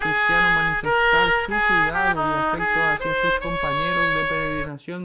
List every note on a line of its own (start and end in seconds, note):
0.00 0.83 G#4
0.84 1.48 A#4
1.50 1.92 G#4
1.93 2.14 G4
2.15 2.57 D#4
2.58 3.00 G#4
3.00 3.40 C5
3.40 4.68 C#5